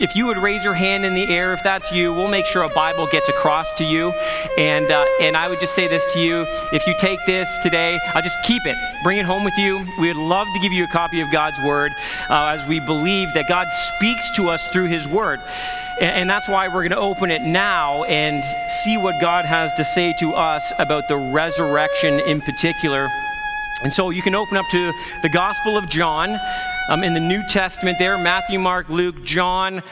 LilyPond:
\new Staff \with { instrumentName = "violin" } { \time 4/4 \tempo 4 = 67 f''2 dis''4 cis''4 | dis''4 c''4 cis''4 dis''4 | f''4. fis''8 gis''4 ais''4 | gis''4. fis''8 f''2~ |
f''4 fis''2 f''4~ | f''1 | cis''4 gis''2 ais''4 | gis''4 fis''2 f''4 | }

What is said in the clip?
if you would raise your hand in the air, if that's you, we'll make sure a Bible gets across to you. And, uh, and I would just say this to you if you take this today, uh, just keep it, bring it home with you. We would love to give you a copy of God's Word uh, as we believe that God speaks to us through His Word. And that's why we're going to open it now and see what God has to say to us about the resurrection in particular. And so you can open up to the Gospel of John um, in the New Testament there Matthew, Mark, Luke, John,